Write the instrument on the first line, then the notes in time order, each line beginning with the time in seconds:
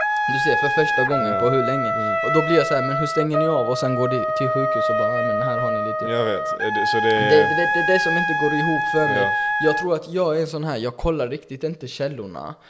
trumpet
0.00 G#5
1.10 E5
3.33 D#5
6.59 G#5